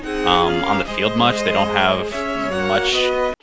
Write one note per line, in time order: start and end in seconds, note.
0.00 0.43 C4
0.00 0.41 D#4
0.00 0.62 G#4
0.00 0.44 F#5
0.41 0.85 C#4
0.41 0.62 F4
0.41 0.85 F5
0.62 0.85 G4
0.62 0.83 A#4
0.85 2.11 G#3
0.85 2.50 G#4
0.85 2.09 C5
0.85 2.09 D#5
2.09 2.52 C#4
2.09 2.92 C#5
2.09 2.51 E5
2.50 2.91 A#3
2.50 3.32 F#4
2.50 2.92 F#5
2.91 3.32 B3
2.91 3.34 B4
2.91 3.34 D#5